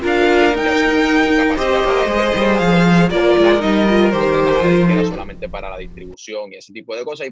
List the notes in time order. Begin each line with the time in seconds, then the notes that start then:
0.00 D4 F4 A#4
0.06 F5
0.53 D#4 G5
1.55 C4 G4 C5 D#5
1.85 A#3
2.05 G#3 G#4
2.35 G3
2.57 F3 F5
3.10 A#3 F4 A#4 D5
3.37 G#3
3.59 G3 D#4 D#5
3.89 F4
4.10 D#3 G4 C5
4.60 F3 F4
4.88 D#4 A4